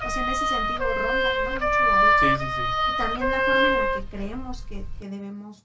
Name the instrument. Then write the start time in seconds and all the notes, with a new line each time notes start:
oboe
0.00 D#5
0.79 C5
1.60 D5
2.38 D#5
3.20 C5